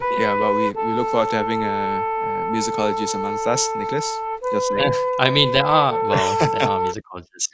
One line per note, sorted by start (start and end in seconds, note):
0.00 0.72 B4
0.74 4.39 A4
4.41 5.87 B4
5.87 6.94 A4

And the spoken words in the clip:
yeah, but we, we look forward to having a, a musicologist amongst us, Nicholas. Just saying. I mean, there are well, there are musicologists,